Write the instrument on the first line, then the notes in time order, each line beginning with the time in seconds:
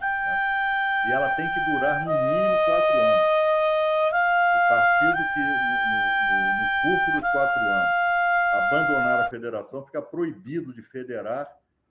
clarinet
0.00 G5
2.05 D#5
4.11 F5
5.13 G5
7.21 F5